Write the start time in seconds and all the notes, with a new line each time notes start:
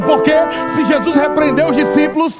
0.00 A3 C4 E4 A4
0.27 B3 D4
0.54 C4 E4
1.10 D4 F#4
1.37 D3 C4
1.61 G3 B3 D4 G4